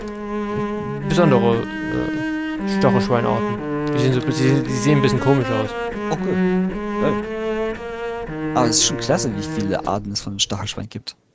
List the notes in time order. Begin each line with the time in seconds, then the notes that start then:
0.00 G#3
1.01 G3
1.55 D#4
2.59 G3
3.06 G#3
3.58 D3
4.13 D#3
4.66 G#3
5.17 C#4
5.41 C4
5.65 A#3
5.93 G#3
6.17 F#3
6.73 G#3
7.23 A3
7.75 A#3
8.27 D#3
8.78 A#2
9.32 D#3